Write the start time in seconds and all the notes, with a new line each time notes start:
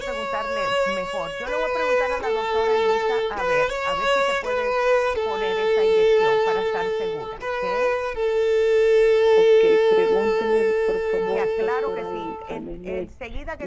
0.00 C#5
1.46 B4
2.22 A4
3.37 B4
3.69 C#5
4.44 B4
5.15 A4
7.40 B4
8.14 A4